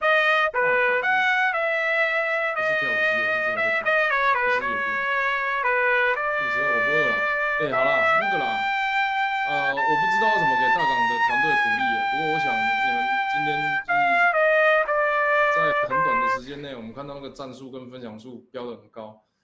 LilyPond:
\new Staff \with { instrumentName = "trumpet" } { \time 4/4 \tempo 4 = 117 dis''4 b'4 fis''4 e''4~ | e''4 dis''2 e''8 dis''8 | cis''8 b'8 cis''2 b'4 | d''2. e''4 |
g''2. a''4~ | a''4 ais''4 gis''4 g''4~ | g''2. f''4 | dis''4 d''2 c''4 | }